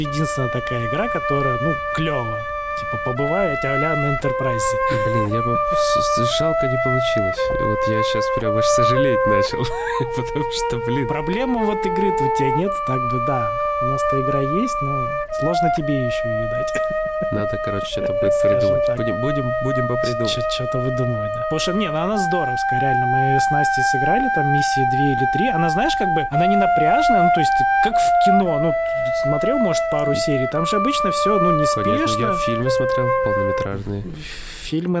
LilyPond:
\new Staff \with { instrumentName = "flute" } { \time 4/4 \tempo 4 = 57 d''2. e''4 | c''4 d''4 e''4 c''4 | d''8 c''8 ais'2 a'4 | d''2~ d''8 dis''16 f''16 dis''4~ |
dis''4 d''4 dis''2~ | dis''4 g''2.~ | g''4 f''4 g''8 f''8 e''4~ | e''4 d''2 c''4 | }